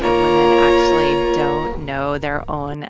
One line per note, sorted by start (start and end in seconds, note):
0.00 1.72 A#3
0.00 1.71 F4
0.00 1.72 C#5
0.00 1.74 A#5